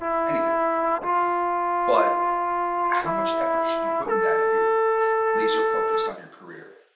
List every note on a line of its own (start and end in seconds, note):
0.00 1.02 E4
1.02 3.04 F4
3.04 4.05 E4
4.08 6.12 A4